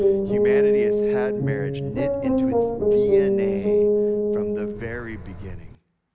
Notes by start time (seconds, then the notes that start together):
0.00 G3
0.28 G#3
1.39 C#3
1.96 C#4
2.23 C4
2.51 A#3
2.80 G#3
3.07 G3
3.62 G#3